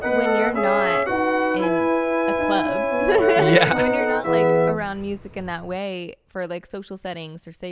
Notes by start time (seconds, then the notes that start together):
0.00 B3 B4 D#5 F#5
0.24 A4
0.54 C#4 G#4 C#5 E5
1.06 D#4 F#4 B4 F#5
1.58 E4 G#5
2.38 D#4
2.64 C#4 C#5
2.90 B3
3.17 A3 F#5
3.68 B3 D#4 B4
3.96 A4
4.23 E3 B3 G#4 E5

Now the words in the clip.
When you're not in a club. Yeah. when you're not like around music in that way for like social settings, or say